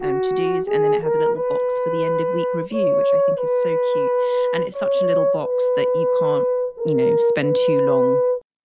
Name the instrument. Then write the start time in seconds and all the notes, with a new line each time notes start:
horn
0.00 F#4
0.66 G#4
1.02 A#4
1.35 B4
2.70 C#5
3.37 B4
4.72 C#5
5.40 B4
6.77 A#4
7.39 B4